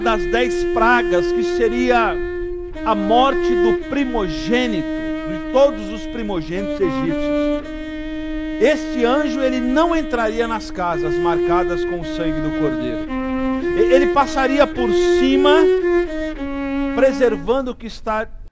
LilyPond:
\new Staff \with { instrumentName = "viola" } { \time 4/4 \tempo 4 = 110 f'1~ | f'4 dis'4 f'4 dis'4~ | dis'1 | d'8 c'8 d'4 dis'2~ |
dis'1 | f'2 dis'2 | c'4 f'4 dis'4 f'4 | fis'4 f'8 dis'8 cis'2 | }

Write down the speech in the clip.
das dez pragas, que seria a morte do primogênito, de todos os primogênitos egípcios. Este anjo, ele não entraria nas casas marcadas com o sangue do cordeiro. Ele passaria por cima, preservando o que está